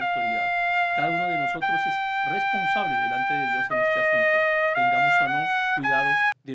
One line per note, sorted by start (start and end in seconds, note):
0.00 1.58 F5
1.60 3.70 G5
3.70 4.75 D#5
4.75 5.27 F5
5.27 5.79 F#5
5.82 6.32 G#5